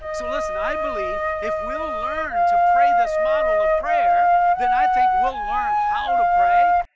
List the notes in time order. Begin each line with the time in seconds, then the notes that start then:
0.00 D#5
2.29 F5
3.04 D#5
3.81 F5
4.54 F#5
5.31 G#5
6.07 F5